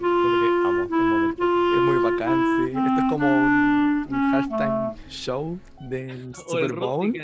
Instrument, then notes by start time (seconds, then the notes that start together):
clarinet
0.00 F4
0.88 E4
1.37 F4
2.22 E4
2.71 C4
3.15 D4
4.08 C#4
4.48 A3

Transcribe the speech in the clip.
Siento que amo el momento. Es muy bacán, sí. Esto es como un, un halftime show del Super Bowl.